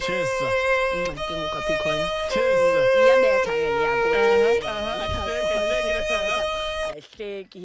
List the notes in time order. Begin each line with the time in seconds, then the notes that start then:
0.00 C5
1.16 D#5
2.30 C5
3.45 A#4
4.61 D#5